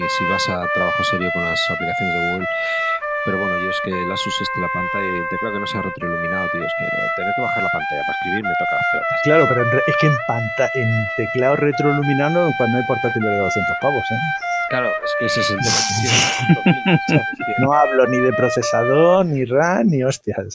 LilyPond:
\new Staff \with { instrumentName = "trumpet" } { \time 4/4 \tempo 4 = 100 c''4 d''4 e''4 f''4 | e''4 d''4. c''4.~ | c''2 d''4 e''4 | f''4 g''4 f''4 e''4 |
d''4 e''2~ e''8 f''8 | g''2 f''4 g''4 | f''8 dis''8 d''4 g''2~ | g''4 f''8 dis''8 d''8 dis''8 d''4 | }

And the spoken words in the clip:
Y si vas a trabajo serio con las aplicaciones de Google, pero bueno, yo es que el Asus este, la pantalla y el teclado que no sea retroiluminado, tío, es que tener que bajar la pantalla para escribir me toca las pelotas. Claro, pero es que en, pantalla, en teclado retroiluminado cuando no hay portátiles de 200 pavos, ¿eh? Claro, es que ese es el tema. No hablo ni de procesador, ni RAM, ni hostias.